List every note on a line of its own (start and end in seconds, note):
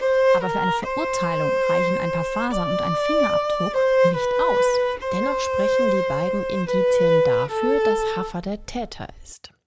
0.00 0.41 C5
0.41 0.82 A#4
0.83 2.50 C5
2.50 3.73 D5
3.73 4.14 C5
4.14 4.97 B4
5.00 6.66 C5
6.66 7.48 B4
7.48 8.31 A4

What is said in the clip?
Aber für eine Verurteilung reichen ein paar Fasern und ein Fingerabdruck nicht aus. Dennoch sprechen die beiden Indizien dafür, dass Haffer der Täter ist.